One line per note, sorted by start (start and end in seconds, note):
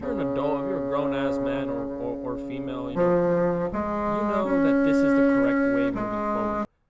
0.01 2.94 C#3
2.94 3.68 F3
3.72 4.43 G#3
4.43 5.92 C#4
5.95 6.65 G#3